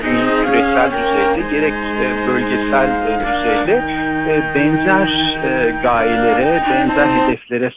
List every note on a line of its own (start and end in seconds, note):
0.00 0.46 C4
0.00 0.45 D#4
0.00 0.92 G#4
0.00 0.43 D#5
0.43 1.36 C#4
0.43 0.92 C#4
0.43 0.89 F5
0.90 1.39 A#3
0.90 1.38 A#4
0.90 1.36 G5
1.36 3.22 G#3
1.36 3.19 D#4
1.36 3.21 C5
1.36 2.75 G#5
2.77 3.65 F5
3.21 3.64 A#3
3.21 3.66 D4
3.21 6.87 A#4
3.64 5.93 D#3
3.64 5.95 D#4
3.64 5.94 G5
5.94 6.40 A#3
5.94 6.42 D4
5.94 6.41 F5
6.41 7.33 D#4
6.41 6.65 D#4
6.41 6.86 G5
6.65 6.86 D4
6.86 7.32 C4
6.86 7.33 C5
6.86 7.33 A5